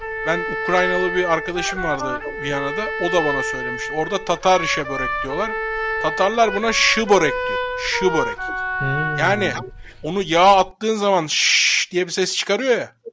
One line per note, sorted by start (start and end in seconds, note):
0.00 1.54 A4
1.54 1.75 G4
1.75 1.97 F#4
1.98 2.19 D4
2.19 4.39 A4
4.41 4.83 C#5
4.83 5.27 D5
5.28 6.38 A4
6.39 6.60 B4
6.60 7.04 C#5
7.05 7.91 B4
7.91 8.35 A#4
8.36 9.68 F#4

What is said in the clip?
Ben Ukraynalı bir arkadaşım vardı Viyana'da. O da bana söylemişti. Orada Tatar işe börek diyorlar. Tatarlar buna şı börek diyor. Şı börek. Hmm. Yani onu yağ attığın zaman şş diye bir ses çıkarıyor ya.